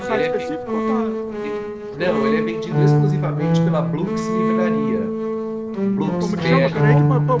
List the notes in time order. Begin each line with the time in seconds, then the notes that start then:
0.00 B3
0.66 A3
1.32 G#3
2.06 A3
2.72 D3
3.38 E3
4.05 A3
5.74 G3
6.05 F3
6.40 E3
6.76 D3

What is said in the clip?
site é específico é, ou tá. Não, ele é vendido exclusivamente pela Blux Livraria. Blux, como que chama? Peraí que para eu